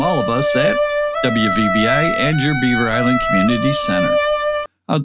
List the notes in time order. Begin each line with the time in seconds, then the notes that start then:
0.00 D5
1.14 E5
2.32 F#5
2.91 E5
3.48 D5